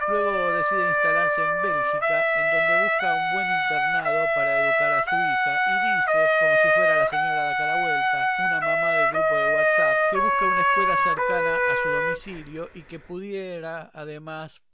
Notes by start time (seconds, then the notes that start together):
0.00 D5
2.01 E5
2.99 F#5
4.04 E5
5.07 F#5
6.07 D#5
7.11 F#5
8.61 E5
9.13 D#5
10.14 C#5
11.17 B4